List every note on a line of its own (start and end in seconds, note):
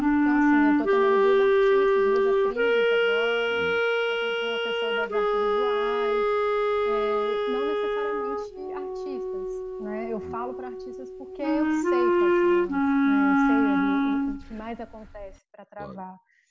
0.00 0.84 D4
0.84 2.53 G4
2.55 5.09 A#4
5.09 8.46 G#4
8.46 11.40 F#4
11.40 11.82 D#4
11.82 12.67 F4
12.68 14.37 C#4